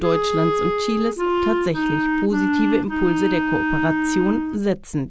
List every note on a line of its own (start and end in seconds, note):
0.00 1.14 G#4
1.16 1.71 F4
1.71 2.28 D#4
2.28 2.85 D4
2.87 4.58 D#4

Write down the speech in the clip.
Deutschlands und Chiles tatsächlich positive Impulse der Kooperation setzen